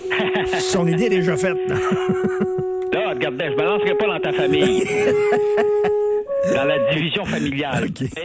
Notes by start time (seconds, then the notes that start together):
0.00 F#4
3.44 G#4
4.15 F#4
4.84 G#4
6.26 C#5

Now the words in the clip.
Son idée est déjà faite. Là, regarde, je me lancerai pas dans ta famille. dans la division familiale.